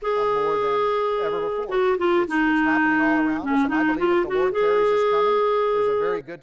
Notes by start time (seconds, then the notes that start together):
0.02 G#4
1.68 F#4
1.98 F4
2.27 D#4
3.41 C#4
3.68 D#4
3.97 F4
4.26 F#4
4.51 G#4